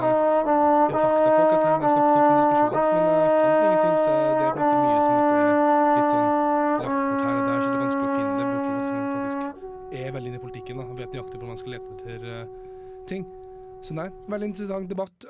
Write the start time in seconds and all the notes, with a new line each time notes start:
0.00 D#4
0.45 D4
0.93 D#4
1.80 D4
2.73 D#4
4.55 D4
6.83 C#4
9.55 F#4